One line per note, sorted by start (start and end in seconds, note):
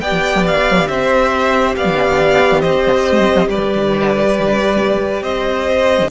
0.00 0.87 B3
0.00 6.08 G4
0.00 0.89 D5
0.00 0.43 G5
0.47 0.87 F5
0.87 1.76 C4
0.87 1.76 C5
0.87 1.74 E5
1.76 2.63 B3
1.76 2.60 D5
1.76 2.61 F5
2.60 3.48 C4
2.60 3.47 C5
2.60 3.47 D#5
3.48 5.22 G3
3.48 5.22 B4
3.48 5.23 D5
5.22 6.08 C4
5.22 6.08 C5
5.22 6.08 D#5